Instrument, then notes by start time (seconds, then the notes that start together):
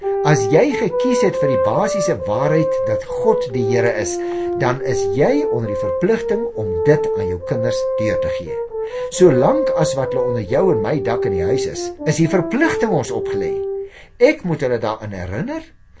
horn
0.01 G4
0.69 A4
0.89 B4
1.31 C5
1.73 D5
2.18 C5
3.06 B4
3.49 G4
3.92 F4
4.76 G4
5.22 A4
5.62 C5
6.09 A#4
6.52 A4
7.39 C5
8.46 A#4
8.70 A4
8.90 B4
9.13 C5
9.99 B4
10.47 A4
10.92 G4
11.72 F4
11.98 D4
12.19 E4
12.60 A4
13.04 G4